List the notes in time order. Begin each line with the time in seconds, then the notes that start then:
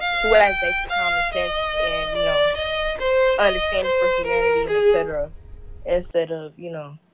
0.00 F5
0.43 G5
0.89 F5
1.31 D#5
2.15 D5
2.55 D#5
2.99 C5
3.39 D#5
3.82 C5
4.23 A#4
4.67 G#4